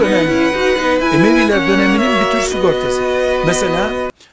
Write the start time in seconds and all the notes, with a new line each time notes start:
0.00 B3 D#4 B4 F#5
0.27 C#4 E4
0.52 D#4 F#4
0.76 B3 D#4
1.00 E4 G#5
1.49 A#3 C#4 C#5 F#5
1.98 F#4 E5
2.49 B3 B4 D#5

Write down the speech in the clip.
önemli. Emeviler döneminin bir tür sigortası. Mesela